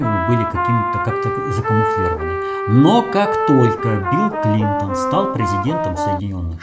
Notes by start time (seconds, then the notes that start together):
0.01 E4
0.54 F4
1.08 G4
1.63 A4
2.18 G4
3.23 A4
3.77 G4
4.04 F4
4.32 D#4
4.61 D4
4.87 C4
5.39 F4
5.69 D#4
5.95 D4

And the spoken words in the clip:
были каким-то как-то закамуфлированы. Но как только Билл Клинтон стал президентом Соединенных